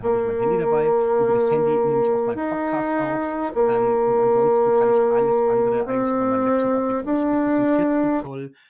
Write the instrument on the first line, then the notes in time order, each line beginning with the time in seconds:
bassoon
0.02 A#3
2.35 D#4
3.54 A#3
5.85 C4
7.05 D4